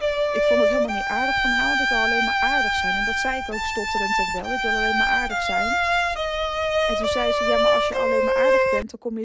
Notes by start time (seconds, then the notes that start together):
0.00 D5
0.87 G5
3.51 A5
4.44 G5
5.29 F5
6.15 D#5
7.03 D5
7.93 C5